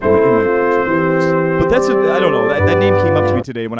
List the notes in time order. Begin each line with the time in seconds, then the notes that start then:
0.00 A3 C4 E4 C5
0.43 F4
0.86 E3 G4
1.70 G3 D5
2.14 A4
2.55 G2 B3 G4
3.01 F4